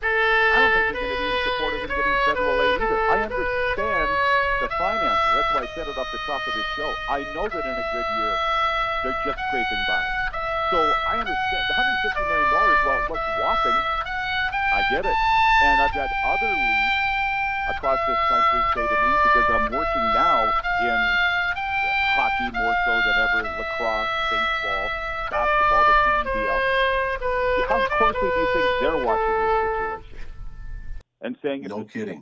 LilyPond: \new Staff \with { instrumentName = "oboe" } { \time 4/4 \tempo 4 = 64 a'4 b'4 cis''8 b'8 a'8 b'8 | cis''4 e''4 dis''2 | e''2 fis''4 e''4 | fis''4 d''4 e''4 fis''8 g''8 |
a''4 g''2 e''4 | d''4 e''4 f''4 g''4 | f''4 e''2 d''4 | c''4 b'8 c''16 d''16 b'4 a'4 | }